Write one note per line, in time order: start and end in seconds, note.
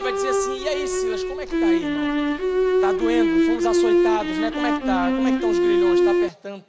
0.00 0.57 G4
0.57 1.47 F#4
1.51 1.81 E4
1.81 2.38 D4
2.38 2.98 F#4
3.00 3.58 E4
3.58 4.18 F4
4.20 4.50 D#4
4.53 4.80 D4
4.80 5.39 C4
5.39 6.28 F4